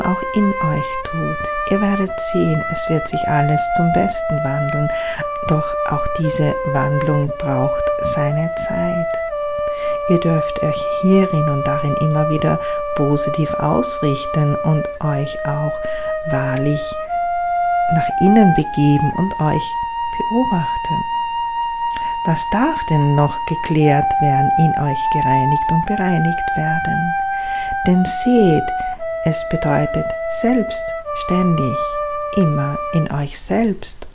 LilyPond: \new Staff \with { instrumentName = "flute" } { \time 4/4 \tempo 4 = 58 c''4 d''4 e''4 f''4 | e''4 d''4 c''4 d''4 | e''4 d''2.~ | d''2~ d''8 dis''4.~ |
dis''8 f''4 g''8 gis''8 ais''4.~ | ais''2. g''4 | a''4 g''2 fis''4 | e''2 d''2 | }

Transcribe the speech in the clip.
auch in euch tut. Ihr werdet sehen, es wird sich alles zum Besten wandeln, doch auch diese Wandlung braucht seine Zeit. Ihr dürft euch hierin und darin immer wieder positiv ausrichten und euch auch wahrlich nach innen begeben und euch beobachten. Was darf denn noch geklärt werden, in euch gereinigt und bereinigt werden? Denn seht, es bedeutet selbstständig, immer in euch selbst